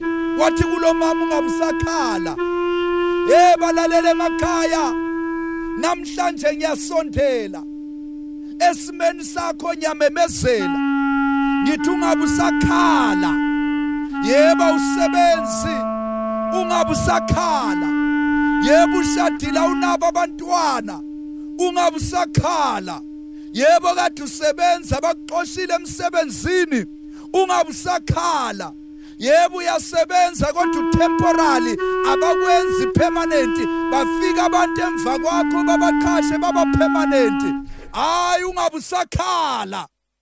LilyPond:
\new Staff \with { instrumentName = "clarinet" } { \time 4/4 \tempo 4 = 51 e'2 f'4 e'4~ | e'4 d'2.~ | d'4 cis'4 d'2 | cis'4 a2 d'4~ |
d'8 cis'8 d'2.~ | d'1~ | d'2 e'4 fis'4 | e'2 d'4 cis'4 | }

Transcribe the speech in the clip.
wathi kulomama ungabusakhala hey balalele emakhaya namhlanje ngiyasondela esimeni sakho nyamemezela. Ngithi ungabe usakhala yebo usebenzi ungabe usakhala yebo ushadila unabo abantwana. Ungabe usakhala yebo kade usebenza bakuxoshile emsebenzini. Ungabe usakhala yebo uyasebenza kodwa utemporary abakwenzi permanent. Bafika abantu emva kwakho babaqhashe baba permanent. Hayi ungabe usakhala